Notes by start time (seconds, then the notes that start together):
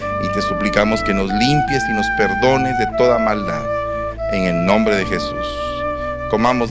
0.00 D5
0.81 E5
1.27 F#5
1.67 G5
2.48 F#5
2.91 E5
3.30 D5
4.17 E5
5.00 D5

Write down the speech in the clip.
y te suplicamos que nos limpies y nos perdones de toda maldad. En el nombre de Jesús. Comamos